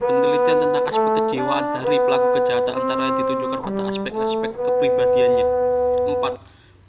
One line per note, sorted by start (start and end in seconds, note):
0.00 0.90 B3
0.90 1.36 A3
1.36 1.81 D4
1.83 2.71 B3
2.71 3.62 C4
3.65 4.09 G3
4.09 4.54 A3
4.54 6.36 B3